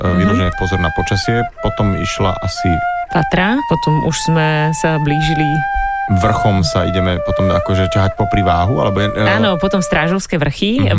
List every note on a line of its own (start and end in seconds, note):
0.02 0.52 D#5
0.52 1.23 G5
1.23 1.49 F5
1.56 2.54 E5
2.54 3.05 F5
3.08 3.30 G5
3.30 3.55 G#5
3.56 4.07 A#5
4.09 5.07 A5
5.07 6.09 G5
6.09 6.59 F5
6.62 7.13 E5
7.15 7.62 D5
7.62 8.13 E5
8.16 8.65 F5
8.65 10.18 D5